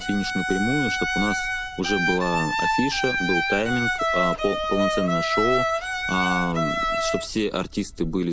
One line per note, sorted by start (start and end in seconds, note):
0.00 1.81 F#5
1.83 2.19 G5
2.20 2.91 A5
2.91 3.63 G5
3.65 3.98 F#5
3.98 4.34 E5
4.38 5.09 D#5
5.09 5.80 E5
5.80 6.53 F#5
6.54 7.27 E5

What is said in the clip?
финишную прямую, чтобы у нас уже была афиша, был тайминг, э, пол, полноценное шоу, э, чтобы все артисты были